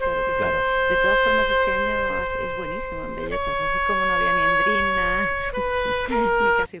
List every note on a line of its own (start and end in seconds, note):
0.00 3.30 C5
3.30 5.53 C#5
5.53 6.08 B4
6.10 6.65 A#4